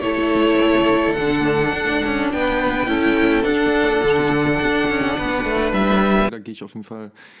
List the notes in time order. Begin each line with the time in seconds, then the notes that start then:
0.00 A3 E4 A4 C#5
1.13 D3 D4 F#5
1.72 D4
2.05 C#4
2.31 B3 B4 G5
2.87 C#4 E4 A4
3.43 D4 F#5
4.03 D3
4.61 D4
4.89 C#4
5.17 B3 B4
5.44 A3
5.72 G3 E5